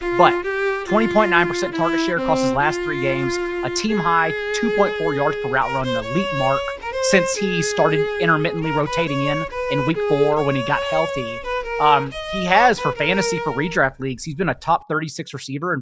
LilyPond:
\new Staff \with { instrumentName = "violin" } { \time 4/4 \tempo 4 = 139 f'4 g'4 f'2 | e'4 c'4 f'2~ | f'4 gis'2.~ | gis'4 ais'8 c''8 cis''4.~ cis''16 ais'16 |
c''4 gis'2. | ais'8 b'8 cis''4 b'4 gis'4 | cis''2~ cis''8 b'8 ais'4 | dis''4 cis''8 b'8 ais'2 | }